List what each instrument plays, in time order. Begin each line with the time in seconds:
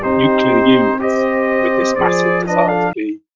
0.00 tuba C4, trombone D#4, horn G4, trumpet C5
0.99 trombone G4, horn C5, trumpet D#5
1.95 tuba F3, trombone G#4, trumpet D5
2.46 trombone D4, horn B4, trumpet D#5
2.67 horn A4, trumpet F5